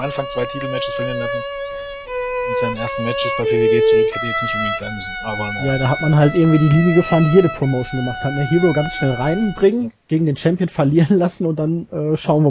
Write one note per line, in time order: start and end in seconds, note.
0.00 2.06 C#5
2.06 2.75 B4
2.76 3.43 C#5
3.43 4.12 A4
4.12 4.81 E5
4.82 6.19 F#5
6.21 7.59 E5
7.62 9.66 F#5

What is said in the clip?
Anfang zwei Titelmatches verlieren lassen. In seinen ersten Matches bei PWG zurück hätte jetzt nicht unbedingt sein müssen, aber naja. Ja, da hat man halt irgendwie die Linie gefahren, die jede Promotion gemacht hat. Der Hero ganz schnell reinbringen, gegen den Champion verlieren lassen und dann äh, schauen wir